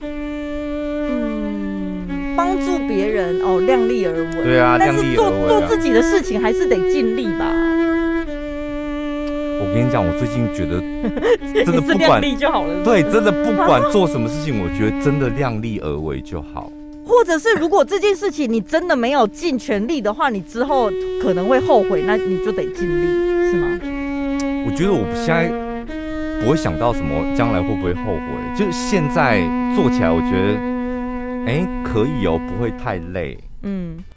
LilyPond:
\new Staff \with { instrumentName = "viola" } { \time 4/4 \tempo 4 = 58 d'2 cis'4 fis'4 | e'4 d'8 e'8 fis'4 e'4 | d'2. cis'4 | d'2 cis'4 d'4~ |
d'1 | fis'2 f'4 cis'4 | ais4 dis'4 cis'4 b4~ | b1 | }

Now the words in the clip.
嗯，帮助别人哦，量力而为。对啊，但是做做做自己的事情还是得尽力吧。我跟你讲，我最近觉得真的不管量力就好了。对，真的不管做什么事情，我觉得真的量力而为就好。或者是如果这件事情你真的没有尽全力的话，你之后可能会后悔，那你就得尽力。是吗？我觉得我现在不会想到什么将来会不会后悔，就是现在做起来，我觉得哎、欸、可以哦，不会太累，嗯。